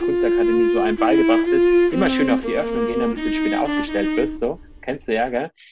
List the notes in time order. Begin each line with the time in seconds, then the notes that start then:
0.00 F4
0.98 E4
1.45 F4
1.91 C4
2.43 A#3
3.16 D#4
3.65 D4
3.87 D#4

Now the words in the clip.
Kunstakademie so einem beigebracht wird, immer schön auf die Öffnung gehen, damit du später ausgestellt wirst. So, kennst du ja, gell?